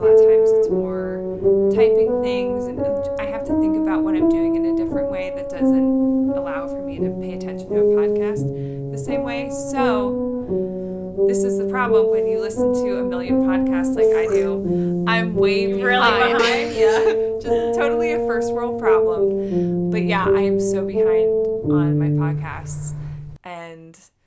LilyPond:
\new Staff \with { instrumentName = "tuba" } { \time 4/4 \tempo 4 = 86 a4 fis4 g8 a8 b4 | cis'4 dis'4 e'4 cis'4 | c'4 cis'4 fis4 gis4 | cis4 cis'4 b4 fis4 |
g4 a4 b4 c'4 | a8 g8 f4 g4 ais4 | a4 ais2 a8 g8 | f4 g4 a4 d4 | }